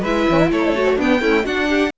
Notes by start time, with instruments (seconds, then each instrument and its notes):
0.00 cello G#3, viola E4, violin B4 E5
0.28 cello E3
0.50 cello A3, violin A4 C#5
0.75 viola F#4
0.96 cello B3, viola B3, violin D4 G5
1.20 viola A3, cello C#4, violin E4
1.44 viola D4, cello D4, violin F#4 F#5
1.69 violin G4